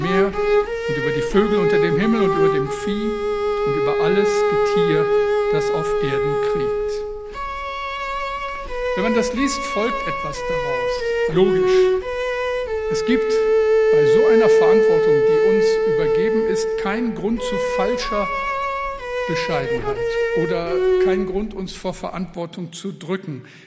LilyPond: \new Staff \with { instrumentName = "viola" } { \time 4/4 \tempo 4 = 90 g'8 gis'8 ais'4 gis'4 g'4 | gis'1~ | gis'2. cis''4~ | cis''4 b'4 cis''4. b'8~ |
b'8 ais'8 fis'4 b'4 a'4~ | a'1~ | a'2 b'4 cis''4~ | cis''8 b'4 ais'16 gis'16 ais'4 fis'4 | }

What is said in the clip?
Meer und über die Vögel unter dem Himmel und über dem Vieh und über alles Getier, das auf Erden kriegt. Wenn man das liest, folgt etwas daraus. Logisch. Es gibt bei so einer Verantwortung, die uns übergeben ist, keinen Grund zu falscher Bescheidenheit oder keinen Grund, uns vor Verantwortung zu drücken.